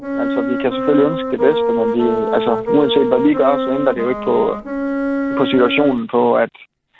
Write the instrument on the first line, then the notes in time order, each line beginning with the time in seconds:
bassoon
0.00 C#4
0.69 C4
1.37 A#3
1.97 A3
2.64 A#3
3.32 C4
3.96 G#3
4.64 C#4